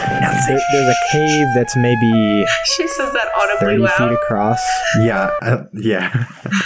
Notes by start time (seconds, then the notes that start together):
0.00 G5
0.54 F5
1.06 G5
1.63 G#5
2.12 E5
2.68 C#5
3.22 E5
3.79 D5
4.33 F#5
4.83 E5
5.14 D5